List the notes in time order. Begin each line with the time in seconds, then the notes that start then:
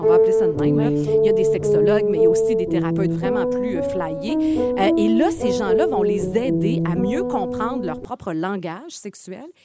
0.01 A3
0.56 D3
1.05 A3
1.61 G#3
2.15 A3
2.67 E3
3.22 B3
3.74 C#4
4.28 D#4
4.56 B3
4.82 E4
5.40 B3
5.65 A3
5.91 G#3
6.20 F#3
6.44 E3
6.95 B3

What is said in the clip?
On va appeler ça de même. là. Il y a des sexologues, mais il y a aussi des thérapeutes vraiment plus euh, flyés. Euh, et là, ces gens-là vont les aider à mieux comprendre leur propre langage sexuel